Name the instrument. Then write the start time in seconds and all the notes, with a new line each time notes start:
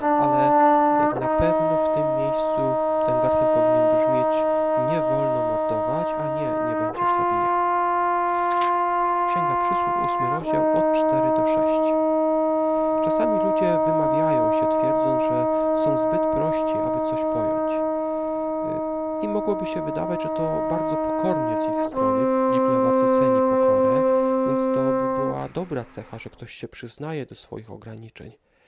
trombone
0.00 D4
1.16 D#4
6.94 F4
10.41 D#4
21.92 C4